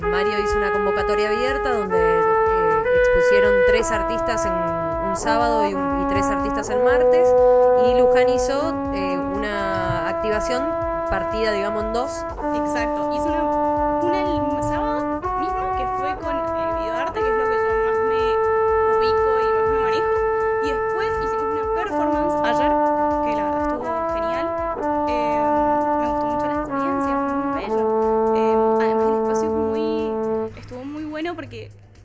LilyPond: \new Staff \with { instrumentName = "trombone" } { \time 4/4 \tempo 4 = 63 gis'2 a'4 b'4 | e'4. d'8 cis'4 b4~ | b4 cis'4 e'2~ | e'4 d'2. |
fis'4 e'4 a'2~ | a'2. d'4~ | d'4 e'4 d'2 | cis'4 a2. | }